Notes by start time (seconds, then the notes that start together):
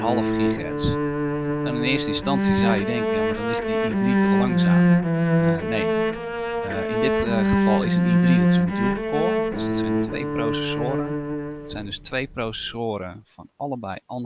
0.00 A2
0.57 D3
2.22 G3
2.79 A3
3.35 A#3
3.62 A3
3.93 G3
4.47 F3
5.03 E3
5.60 A3
6.14 A#3
6.73 A3
7.26 G3
7.84 F3
8.69 G3
8.96 A3
9.54 A2
10.08 D3